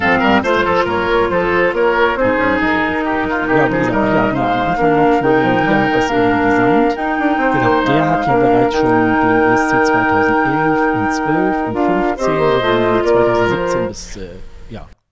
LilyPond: <<
  \new Staff \with { instrumentName = "flute" } { \time 4/4 \tempo 4 = 138 f''4 c''4 cis''4 c''4 | cis''4 c''4 ais'2~ | ais'4 dis''4 f''2 | g''2 f''2 |
g''2 f''2 | g''1~ | g''2. f''4 | dis''2 d''4 c''4 | }
  \new Staff \with { instrumentName = "oboe" } { \time 4/4 a'8 ais'8 c''8 a'8 ais'4 a'4 | ais'4 gis'2 g'8 f'8 | g'8 gis'8 ais'4 c''4 ais'4~ | ais'1~ |
ais'4 c''2 ais'4~ | ais'1~ | ais'1 | c''2 ais'2 | }
  \new Staff \with { instrumentName = "clarinet" } { \time 4/4 c'4 f'2.~ | f'4 dis'2.~ | dis'2. d'4 | dis'2 d'2 |
dis'2. d'4 | dis'1~ | dis'2. f'4 | g'4 f'2. | }
  \new Staff \with { instrumentName = "bassoon" } { \time 4/4 f8 g8 a8 f8 ais4 f4 | ais4 c'8 cis'8 dis'2 | dis8 f8 g4 gis4 ais4 | dis8 f8 g8 dis8 ais2 |
dis'8 d'8 c'8 ais8 gis4 ais4 | dis1~ | dis2 dis'4 d'4 | c'8 ais8 a4 ais4 f4 | }
>>